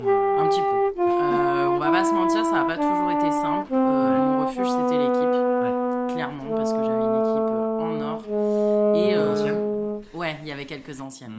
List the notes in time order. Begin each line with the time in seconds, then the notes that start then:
0.00 G4
0.93 F4
1.79 E4
2.73 D4
3.67 C4
4.52 B3
6.41 A3
8.20 G#3